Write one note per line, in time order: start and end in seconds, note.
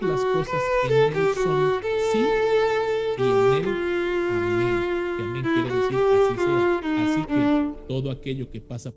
0.00 0.45 F#4
0.46 0.88 B4
0.88 1.11 A4
1.14 1.36 G4
1.36 1.81 F#4
1.82 3.17 A4
3.17 3.62 G4
3.65 5.43 F4
5.43 5.65 E4
5.69 5.92 F#4
5.92 6.37 G4
6.37 6.82 F4
6.82 7.27 D#4
7.27 7.73 D4